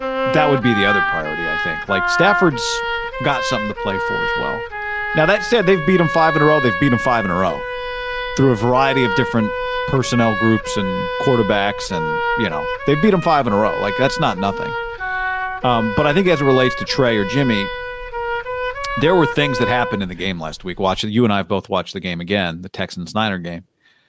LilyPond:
\new Staff \with { instrumentName = "oboe" } { \time 4/4 \tempo 4 = 96 c'4 g'4 gis'4 f'4 | ais'4 c''4 ais'4. gis'8~ | gis'4 cis''2. | b'2 ais'4 b'4 |
cis''4 b'2 ais'4 | b'8 cis''8 dis''8 b'4. ais'4 | fis'4 b'4 cis''4 b'4~ | b'4 ais'8 b'8 cis''8 ais'8 b'4 | }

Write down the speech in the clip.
that would be the other priority, I think. Like Stafford's got something to play for as well. Now that said, they've beat them five in a row. They've beat them five in a row through a variety of different personnel groups and quarterbacks, and you know they've beat them five in a row. Like that's not nothing. Um, but I think as it relates to Trey or Jimmy, there were things that happened in the game last week. Watching you and I have both watched the game again, the Texans Niner game,